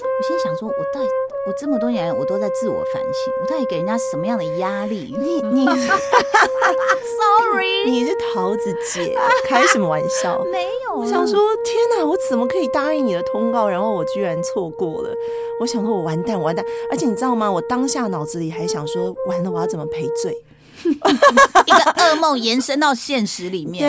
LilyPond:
\new Staff \with { instrumentName = "horn" } { \time 4/4 \tempo 4 = 94 c''4 cis''8 c''8 cis''8 dis''8 c''4~ | c''1 | cis''2 c''4 ais'4~ | ais'2 c''2~ |
c''4 gis'4 ais'4 c''4~ | c''2. ais'4~ | ais'1~ | ais'4 a'8 ais'8 c''8 a'8 ais'4 | }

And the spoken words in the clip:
我心想说：“我到底我这么多年来，我都在自我反省，我到底给人家什么样的压力你 你？”Sorry， 你是桃子姐，开什么玩笑？没有啊，我想说，天哪！我怎么可以答应你的通告，然后我居然错过了？我想说，我完蛋，完蛋！而且你知道吗？我当下脑子里还想说，完了，我要怎么赔罪？一个噩梦延伸到现实里面。